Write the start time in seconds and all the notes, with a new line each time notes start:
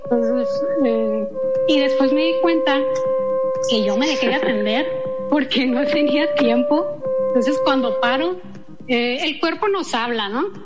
0.00 C#5
1.33 C5
5.67 D5
7.00 C5